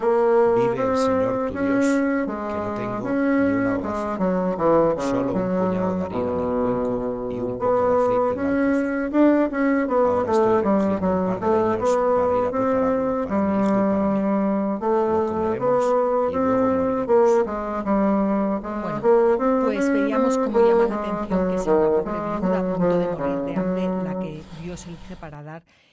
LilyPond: \new Staff \with { instrumentName = "bassoon" } { \time 4/4 \tempo 4 = 79 ais4 c'4 cis'4 gis4 | cis'4 gis8 fis8 e8 cis8 fis4 | b,2 b4 cis'4 | d'8 cis'8 b8 a8 g8 fis8 a8 b8~ |
b8 c'4 g2 a8~ | a8 b4 c'4 ais8 gis8 g8~ | g8 gis8 ais8 c'8 cis'8 c'8 ais8 gis8 | fis8 dis8 gis8 fis8 f8 cis8 fis4 | }